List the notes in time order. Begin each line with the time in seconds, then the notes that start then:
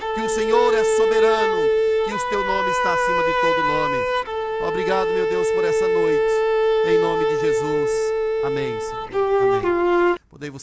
0.00 A4
2.10 B4
4.25 A4
9.12 G4
9.63 F4